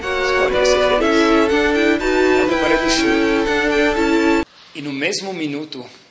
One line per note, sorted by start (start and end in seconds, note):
0.00 0.49 A#3
0.00 1.00 F#4
0.00 0.49 C#5
0.00 0.51 F#5
0.49 1.02 B3
0.49 0.99 B4
0.49 1.01 D5
0.99 1.51 C#4
0.99 1.49 E4
0.99 1.97 A4
0.99 1.48 E5
1.48 1.74 D4
1.48 1.99 D4
1.48 1.73 F#5
1.74 2.00 E4
1.74 1.99 G5
1.99 2.48 D#4
1.99 2.49 F#4
1.99 2.98 B4
1.99 2.49 A5
2.48 2.97 E4
2.48 3.47 E4
2.48 3.45 G5
2.97 3.46 C#4
2.97 4.43 A4
3.45 3.95 D4
3.45 3.96 D4
3.45 3.69 F#5
3.70 3.95 G5
3.95 4.43 C#4
3.95 4.43 E4
3.95 4.43 A5